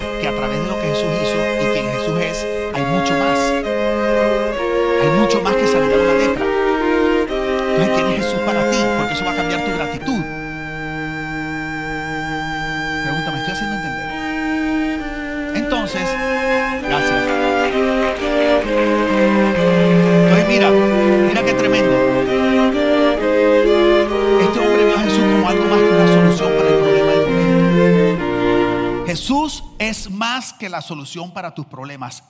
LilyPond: <<
  \new Staff \with { instrumentName = "violin" } { \time 4/4 \tempo 4 = 66 dis''2. f''4 | dis''4 cis''4 c''4 ais'4 | dis''4 f''2 g''4~ | g''1~ |
g''4. gis''4 g''8 f''8 dis''8 | d''8 c''4 d''2 c''8~ | c''8 dis''8 d''8 c''8 d''8 dis''4. | d''4 dis''8 d''8 c''4 ais'4 | }
  \new Staff \with { instrumentName = "violin" } { \time 4/4 c''2. cis''4 | c''4 ais'4 gis'4 g'8 f'8 | g'4 c''4 ais'2~ | ais'1~ |
ais'4. c''4 g'4.~ | g'8 c''2 b'4 g'8~ | g'4. gis'4 ais'8 f'8 dis'8 | f'4 ais8 ais'4 a'8 f'4 | }
  \new Staff \with { instrumentName = "viola" } { \time 4/4 gis'1~ | gis'8 g'8 f'4 dis'2~ | dis'2 d'4 dis'4~ | dis'1~ |
dis'2~ dis'8 d'4 c'8 | d'8 dis'4 gis'4 g'8 f'8 dis'8~ | dis'8 c'8 d'8 dis'8 f'8 g'8 gis'8 ais'8 | gis'4 g'4 c'8 f'16 dis'16 d'4 | }
  \new Staff \with { instrumentName = "cello" } { \time 4/4 gis2. cis'4 | gis4 ais4 c'8 cis'8 dis'4 | c'4 gis4 ais4 dis4~ | dis2.~ dis8 dis'8~ |
dis'8 d'4 c'4 b4 c'8 | ais8 gis8 g8 f4 g4 c8~ | c8 c'8 ais8 gis2 g8 | gis8 f8 dis4 f4 ais,4 | }
>>